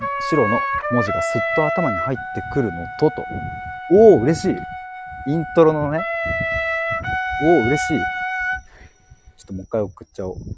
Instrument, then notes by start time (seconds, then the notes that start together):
trumpet
0.00 C#5
0.82 D5
1.07 E5
2.13 F#5
5.96 E5
7.03 F#5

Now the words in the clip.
白の文字がすっと頭に入ってくるのと、と。おお、嬉しい。イントロのね。おお、嬉しい。ちょっともう一回送っちゃおう。